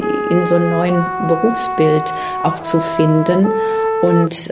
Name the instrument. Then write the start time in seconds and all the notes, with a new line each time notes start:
trombone
0.00 G#4
0.87 F#4
2.59 E4
3.42 A4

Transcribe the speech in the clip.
in so einem neuen Berufsbild auch zu finden und